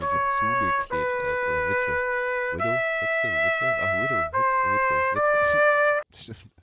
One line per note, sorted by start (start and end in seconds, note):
0.00 0.86 C#5
0.90 2.59 B4
2.59 4.30 E5
4.32 5.15 C5
5.15 6.01 D5